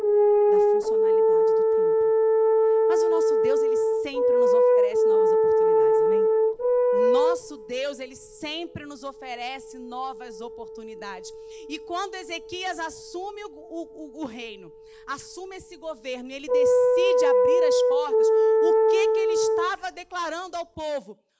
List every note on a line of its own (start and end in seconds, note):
0.00 0.82 G#4
0.83 4.11 A4
4.12 4.90 B4
4.90 6.55 A4
6.58 7.40 B4
7.40 16.44 A4
16.47 18.09 B4
18.09 19.73 A4